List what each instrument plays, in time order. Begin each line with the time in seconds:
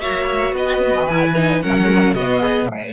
0.00 cello A#3, viola F#4, violin C#5 E5
0.52 cello B3, violin B4 D#5
1.08 cello E3, viola E4, violin G#5
1.35 viola D#4
1.61 cello F#3, viola C#4, violin A#4 F#5
2.14 cello B3, viola B3, violin F#4 D#5
2.40 violin G#4